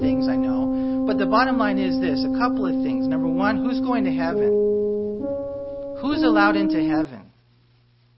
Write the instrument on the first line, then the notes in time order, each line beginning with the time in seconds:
tuba
0.00 C4
4.29 G#3
5.19 C#4
6.12 D#4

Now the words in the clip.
things I know, but the bottom line is this a couple of things. Number one, who's going to heaven? Who's allowed into heaven?